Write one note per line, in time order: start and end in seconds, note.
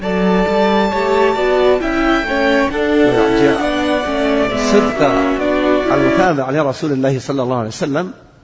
0.00 0.45 F#3
0.00 0.91 A4
0.00 0.90 D5
0.00 1.80 A5
0.47 0.92 G3
0.90 1.35 A3
0.90 1.36 G4
0.90 1.34 C#5
1.34 1.80 B3
1.34 1.80 F#4
1.34 1.79 D5
1.80 2.22 C#4
1.80 2.24 E4
1.80 2.26 E5
1.80 2.70 G5
2.22 2.67 A3
2.22 2.71 C#4
2.22 2.72 C#5
2.70 3.15 D4
2.70 3.14 D4
2.70 3.60 A4
2.70 4.49 F#5
3.14 3.60 C#4
3.14 3.58 E4
3.58 4.05 B3
3.58 4.03 D4
3.58 4.94 D5
4.05 4.50 A3
4.05 4.49 C#4
4.50 4.91 G#3
4.50 4.95 B3
4.50 5.39 E5
4.91 5.35 A#3
4.91 5.40 C#4
4.91 6.27 F#4
5.37 5.82 B3
5.37 5.83 D4
5.37 6.27 D5
5.83 6.27 C#4
5.83 6.27 E4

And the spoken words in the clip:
وجاء صدق المتابع لرسول الله صلى الله عليه وسلم